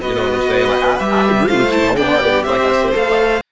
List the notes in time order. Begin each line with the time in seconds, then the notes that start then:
0.00 B3 F#4 B4 D#5
0.98 G3 G4 E5
1.47 A3 F4 C5 F5
1.70 E4 A5
1.96 B3 D4 D5 G5
2.20 G4
2.43 C4 C5 E5
2.92 A3 A4 F5